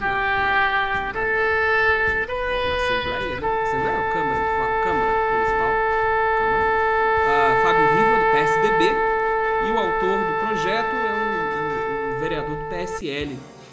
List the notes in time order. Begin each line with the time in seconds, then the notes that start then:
0.00 G4
1.13 A4
2.27 B4
3.42 A4